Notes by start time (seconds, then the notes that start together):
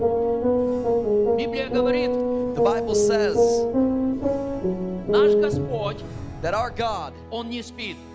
0.00 A#3
0.42 B3
0.84 A#3
1.04 G#3
1.25 A#3
1.71 B3
2.56 A#3
2.88 G#3
3.34 A#3
3.73 C4
4.21 C#4
4.61 F#3
5.07 G#3
5.51 C#3